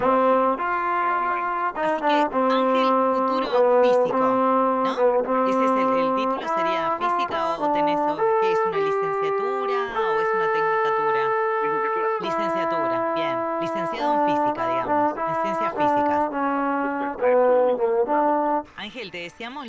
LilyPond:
\new Staff \with { instrumentName = "trombone" } { \time 4/4 \tempo 4 = 103 c'4 f'2 dis'8 d'8 | c'2 b4 c'4~ | c'8 b8 c'2 e'4 | f'8 e'8 d'4 a'4 g'4~ |
g'4 a'2.~ | a'4 e'2. | d'4 e'8 d'8 e'4 d'4 | cis'4. b4 ais8 d'4 | }